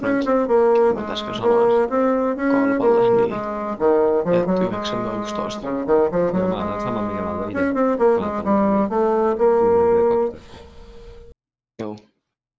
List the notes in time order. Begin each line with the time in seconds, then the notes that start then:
0.00 C#4
0.25 C4
0.47 A#3
0.94 G#3
1.41 A#3
1.89 C4
2.36 C#4
2.81 A#3
3.29 G#3
3.79 D#3
4.24 F3
4.46 F#3
4.71 G#3
5.62 C#3
5.86 D#3
6.11 F3
6.32 F#3
6.57 G#3
7.53 C#4
7.74 C4
7.98 A#3
8.19 G#3
8.44 G3
8.89 A3
9.38 A#3